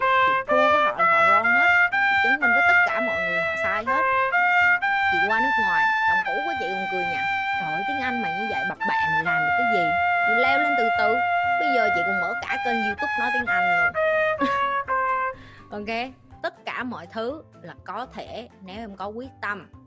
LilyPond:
\new Staff \with { instrumentName = "trumpet" } { \time 4/4 \tempo 4 = 125 c''4 d''4 e''4 f''4 | g''4 f''4 e''2 | c''4 f''4 g''4 a''4~ | a''4 g''2.~ |
g''2~ g''16 a''4 f''8.~ | f''1~ | f''2 g''4 gis''4 | f''4 dis''4 cis''4 c''4 | }